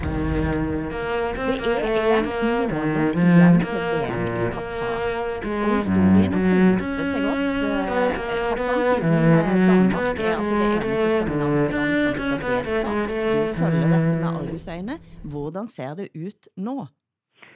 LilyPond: \new Staff \with { instrumentName = "cello" } { \time 4/4 \tempo 4 = 133 dis2 ais4 c'8 ais8 | a4 ais4 dis4 f4 | ais4 ais,4 ais2 | gis4 fis,4 fis4 cis'4~ |
cis'4. b8 ais4 b4 | e4 fis4 b8 a8 gis4 | a4 d4 d'4 cis'8 b8 | a8 gis8 a4 e2 | }